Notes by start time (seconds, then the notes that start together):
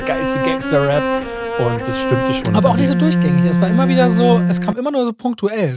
0.00 C4
0.61 C#4
0.92 C4
1.22 A#3
1.79 C4
2.44 F3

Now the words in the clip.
geilste Gangster-Rap. Und das stimmte schon. Aber auch nicht so durchgängig. Es war immer wieder so, es kam immer nur so punktuell.